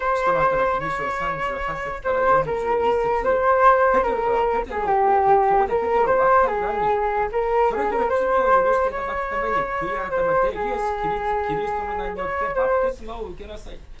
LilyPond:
\new Staff \with { instrumentName = "flute" } { \time 4/4 \tempo 4 = 148 c''2 cis''2~ | cis''4 c''4 ais'2 | c''2 ais'4. gis'8 | g'2 ais'4 c''4 |
gis'2 ais'4 gis'8 ais'8 | c''2 cis''2~ | cis''4 c''4 gis'2~ | gis'2 cis''4 c''4 | }